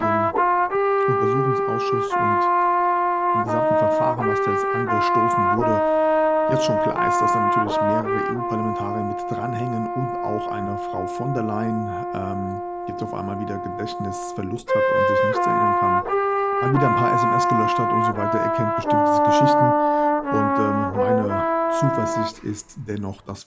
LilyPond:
\new Staff \with { instrumentName = "trombone" } { \time 4/4 \tempo 4 = 86 e'8 f'8 g'2 f'4~ | f'4 dis'4 g'4 f'4 | dis'2 f'4 dis'8 g'8 | f'1~ |
f'1~ | f'4 c''4 f'4 g'4 | f'2 e'4 d'4~ | d'4 cis'4 b8 e'4. | }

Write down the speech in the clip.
dem Untersuchungsausschuss und dem gesamten Verfahren, was da jetzt angestoßen wurde, jetzt schon klar ist, dass da natürlich mehrere EU-Parlamentarier mit dranhängen und auch eine Frau von der Leyen ähm, jetzt auf einmal wieder Gedächtnisverlust hat und sich nichts erinnern kann, mal wieder ein paar SMS gelöscht hat und so weiter. Er kennt bestimmt diese Geschichten und ähm, meine Zuversicht ist dennoch, dass